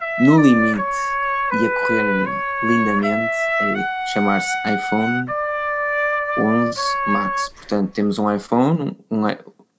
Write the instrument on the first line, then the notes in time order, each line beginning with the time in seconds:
trumpet
0.00 E5
0.37 D5
0.76 C#5
1.50 B4
2.26 C#5
3.02 E5
3.75 F#5
5.27 D5
6.75 C#5